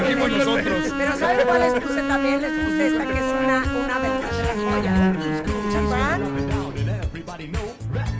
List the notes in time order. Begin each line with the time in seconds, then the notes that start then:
0.00 C#4
0.61 D#4
0.88 C#4
1.20 B3
1.83 C#4
2.41 D#4
3.02 C4
3.64 C#4
3.91 C4
4.24 A#3
4.53 G#3
4.84 F#3
5.14 D#3
5.44 G#3
6.08 C#3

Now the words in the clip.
nosotros. Pero ¿saben cuál les puse también? Les puse esta que es una, una verdadera joya. ¿Se